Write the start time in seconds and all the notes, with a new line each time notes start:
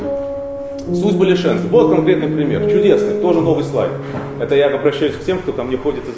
0.00 C#4
0.87 F3
1.70 D#3
2.56 G#3
3.40 C#3